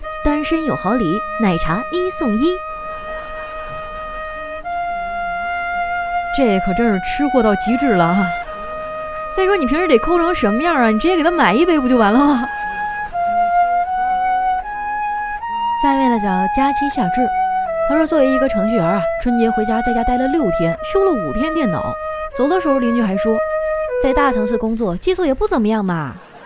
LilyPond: \new Staff \with { instrumentName = "flute" } { \time 4/4 \tempo 4 = 78 dis''1~ | dis''2 f''2~ | f''4 fis''4 f''4 dis''4~ | dis''1 |
gis''4 f''4 fis''4 gis''4 | ais''4 gis''4 fis''4 e''8 dis''8 | e''4 fis''4. e''8 dis''4~ | dis''4 cis''4 dis''4 b'4 | }